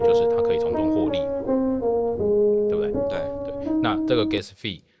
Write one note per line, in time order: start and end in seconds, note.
0.00 0.73 A#3
0.73 1.07 D#4
1.07 1.44 C#4
1.46 1.81 C4
1.81 2.18 A#3
2.19 2.92 G#3
2.93 3.65 C#4
3.65 4.38 D#4